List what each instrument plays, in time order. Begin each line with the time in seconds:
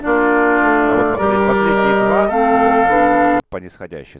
0.00 bassoon A#3, clarinet D4, oboe F4, flute D5
0.61 bassoon A3
1.17 bassoon G3, clarinet G4, oboe A#4
1.74 flute D#5
2.27 bassoon A3, clarinet C4, oboe A4, flute F5
2.87 bassoon B3, clarinet D4